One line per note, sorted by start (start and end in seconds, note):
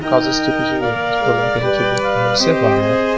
0.00 0.79 D#4
0.00 1.60 A#4
0.00 0.81 D#5
0.00 0.81 G5
0.79 1.19 A#3
0.79 2.40 D5
0.79 1.61 F5
1.19 1.59 G#3
1.61 2.38 G3
1.61 2.39 B4
1.61 2.01 G5
2.02 2.39 F5
2.38 3.17 C4
2.38 2.79 G4
2.38 3.17 C5
2.38 3.17 D#5
2.80 3.17 G#4